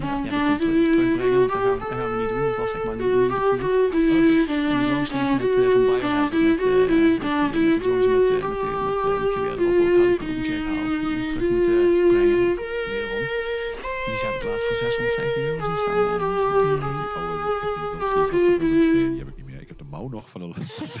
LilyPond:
\new Staff \with { instrumentName = "viola" } { \time 4/4 \tempo 4 = 100 cis'8 d'8 e'4 fis'8 g'8 a'4~ | a'4 fis'8 g'8 fis'8 e'4 d'8~ | d'8 cis'8 fis'4 d'8 e'8 fis'8 e'8 | d'8 e'8 fis'4 g'2 |
f'4 dis'2 f'4~ | f'4 ais'2 c''4 | ais'2 gis'4 g'4 | gis'2 g'8 f'8 e'4 | }